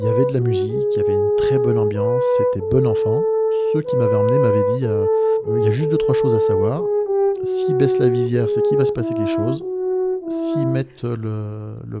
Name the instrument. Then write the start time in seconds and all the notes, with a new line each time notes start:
horn
0.00 B4
0.36 F#4
0.68 G#4
1.94 B4
2.59 A4
3.84 B4
4.81 A4
5.43 G#4
5.79 A4
6.75 G#4
7.05 G4
7.35 F#4
8.32 G#4
8.95 E4
9.59 F#4
10.21 E4